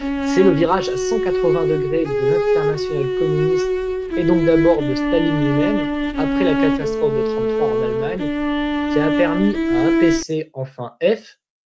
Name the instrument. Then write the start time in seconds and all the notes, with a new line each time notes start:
viola
0.00 C#4
0.69 F#4
2.05 G#4
2.73 F#4
4.10 E4
4.78 D4
6.14 C#4
6.80 A3
8.19 D4
9.54 E4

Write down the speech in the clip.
c'est le virage à 180 degrés de l'international communiste et donc d'abord de Staline lui-même, après la catastrophe de 1933 en Allemagne, qui a permis à un PC, enfin F,